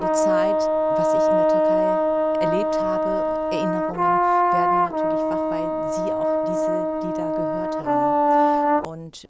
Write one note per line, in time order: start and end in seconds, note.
0.00 3.93 D#4
3.94 4.90 F4
4.90 7.84 D#4
7.84 8.83 D4